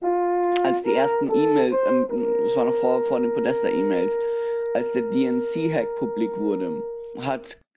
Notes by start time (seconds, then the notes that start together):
0.02 F4
0.84 A#4
1.28 A4
1.70 C5
2.10 A#4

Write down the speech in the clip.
als die ersten E-Mails, ähm, das war noch vor, vor den Podesta-E-Mails, als der DNC-Hack publik wurde, hat